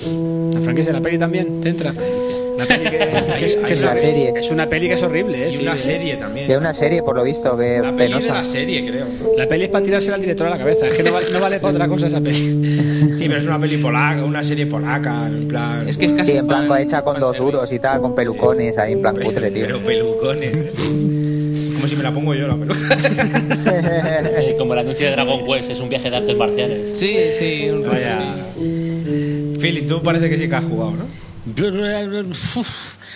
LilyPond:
\new Staff \with { instrumentName = "tuba" } { \time 4/4 \tempo 4 = 62 e2 b4 ais8 gis8 | ais4 b4 cis'4 ais4 | b4. a8 g4 a4 | d1~ |
d8 d'4 cis'4 b8 a8 g8~ | g8 a4 d2~ d8~ | d4 a4 b4 gis4 | a8 gis8 fis8 e8 d4 e4 | }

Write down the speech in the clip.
La franquicia de la peli también, te entra. La peli que, que es, que es la serie. es una peli que es horrible, ¿eh? Y Sí, una ¿eh? serie también. Es una serie, por lo visto, que La peli de penosa. la serie, creo, ¿no? La peli es para tirarse al director a la cabeza. Es que no, vale- no vale para otra cosa esa peli. Sí, pero es una peli polaca, una serie polaca, en plan... Es que es casi Sí, en plan fan- hecha con dos duros y tal, con pelucones ahí en plan Pero- cutre, tío. Pero pelucones, ¿eh? Como si me la pongo yo la peluca. Como el anuncio de Dragon Quest, es un viaje de artes marciales. Sí, sí, un rollo. Philly, tú parece que sí que has jugado, ¿no? Uf,